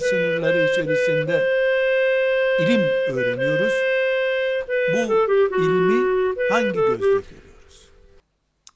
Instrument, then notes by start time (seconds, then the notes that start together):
clarinet
0.00 B4
0.41 C5
0.85 B4
1.26 C5
3.15 B4
3.37 C5
4.67 B4
5.07 A4
5.27 G4
5.49 F#4
6.35 B4
6.74 A4
6.99 G4